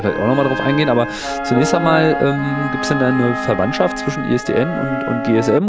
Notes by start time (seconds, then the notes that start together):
0.00 G#3 D#4 C5 G#5
1.19 C#3 C#4 G#4 F5
1.50 D#3
1.77 F3
2.08 C#3
2.36 G#3 C4 D#5
4.42 C#4 E5
5.33 A4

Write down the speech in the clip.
vielleicht auch nochmal drauf eingehen, aber zunächst einmal, ähm, gibt es denn da eine Verwandtschaft zwischen ISDN und, und GSM